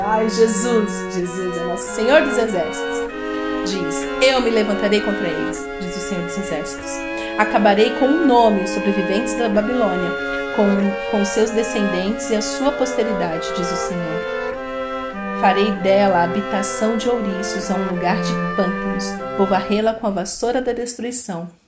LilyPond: <<
  \new Staff \with { instrumentName = "oboe" } { \time 4/4 \tempo 4 = 97 cis''2 dis''4 f''4 | fis''4 dis''4 f''4 fis''4~ | fis''4 f''2 gis''4~ | gis''8 fis''4 gis''2 f''8~ |
f''4. g''4 gis''4 f''8~ | f''4. e''4 f''4 e''8~ | e''8 d''4 e''2~ e''8 | f''8 e''8 d''2 e''4 | }
  \new Staff \with { instrumentName = "horn" } { \time 4/4 ais'2 b'2 | ais'4 gis'2 fis'4 | gis'2. cis''4~ | cis''4. c''2 gis'8~ |
gis'8 cis''2 dis''4 cis''8~ | cis''8 d''4 c''2~ c''8~ | c''8 b'4 c''2~ c''8~ | c''2 b'4 c''4 | }
  \new Staff \with { instrumentName = "cello" } { \time 4/4 fis'2. gis'4 | cis'4 dis'4 cis'8 c'8 cis'4 | dis'4 cis'2 e'4~ | e'8 dis'8 cis'8 dis'2 cis'8~ |
cis'8 gis'4 ais'4 gis'4.~ | gis'4. g'4 a'4 g'8~ | g'1 | f'8 g'8 a'4 g'2 | }
  \new Staff \with { instrumentName = "cello" } { \time 4/4 fis2 b4 gis4 | ais4 c'4 cis'4 ais4 | c'4 cis'2~ cis'8 a8~ | a4. gis2 cis'8~ |
cis'4 b8 ais4 c'4 cis'8~ | cis'8 b4 ais4 a8 b8 c'8~ | c'8 g4 c4 c'8 b8 a8~ | a8 g8 f4 g4 c4 | }
>>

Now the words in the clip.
Ai, Jesus! Jesus é nosso Senhor dos Exércitos diz: Eu me levantarei contra eles, diz o Senhor dos Exércitos. Acabarei com um nome os sobreviventes da Babilônia, com, com seus descendentes e a sua posteridade, diz o Senhor. Farei dela a habitação de ouriços, a um lugar de pântanos. Vou varrê-la com a vassoura da destruição,